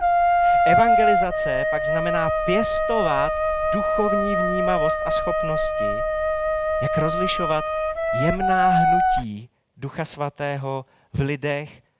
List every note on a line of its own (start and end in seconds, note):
0.00 1.25 F5
1.28 7.94 D#5
7.94 8.36 E5
8.37 9.20 F#5